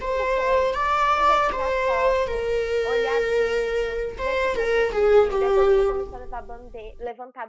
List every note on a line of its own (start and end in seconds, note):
0.00 0.74 C5
0.74 1.50 D5
1.52 2.27 C5
2.27 4.17 A#4
4.18 4.55 C5
4.55 4.92 A#4
4.92 5.30 G#4
5.30 6.06 G4